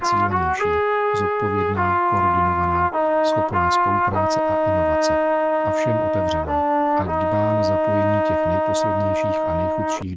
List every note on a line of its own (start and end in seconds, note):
0.01 0.30 F4
0.30 0.58 F#4
0.58 1.76 G#4
1.76 2.92 F4
2.92 3.51 D#4
3.53 4.11 F4
4.14 6.47 D#4
6.47 7.06 D4
7.06 10.00 D#4